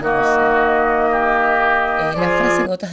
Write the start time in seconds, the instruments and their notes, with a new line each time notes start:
0.00 bassoon D#3, clarinet A#3, oboe F#4, flute D#5
1.11 oboe G4
2.12 bassoon F3, clarinet F4, oboe G#4, flute D5